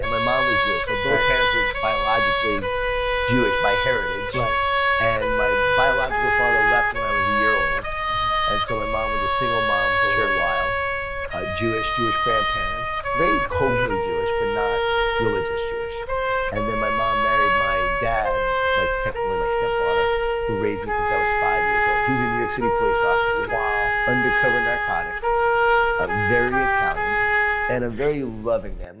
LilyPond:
\new Staff \with { instrumentName = "oboe" } { \time 4/4 \tempo 4 = 69 cis''4 b'4 cis''4 b'4~ | b'4 cis''4 b'4 gis'4 | cis''4 dis''4 cis''2~ | cis''4 dis''2 cis''8 b'8 |
ais'2~ ais'8 c''8 cis''4~ | cis''4 c''4 ais'2 | gis'2 ais'4 gis'4~ | gis'4 ais'4 gis'8 g'8 gis'4 | }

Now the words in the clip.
And my mom was Jewish. So both Right. parents were biologically Jewish by heritage. And my biological father left when I was a year old. And so my mom was a single mom for a Sure. little while. Uh, Jewish, Jewish grandparents, very culturally Mm-hmm. Jewish, but not religious Jewish. And then my mom married my dad, my technically my stepfather, who raised me since I was five years old. He was a New York City police officer Wow. undercover narcotics, uh, very Italian, and a very loving man.